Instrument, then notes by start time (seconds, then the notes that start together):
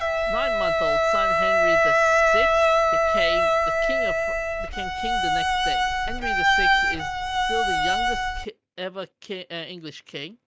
violin
0.00 E5
4.72 F#5
6.20 G5
6.99 F#5